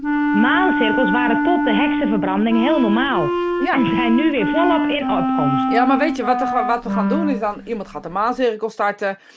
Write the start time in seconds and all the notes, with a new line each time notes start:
0.00 D4
2.47 E4
3.10 F4
3.72 E4
4.36 D4
4.97 C4
6.18 B3
6.82 G3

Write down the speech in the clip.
maancirkels waren tot de heksenverbranding heel normaal. Ja. En zijn nu weer volop in opkomst. Ja, maar weet je, wat, er, wat we gaan doen is dan, iemand gaat een maancirkel starten.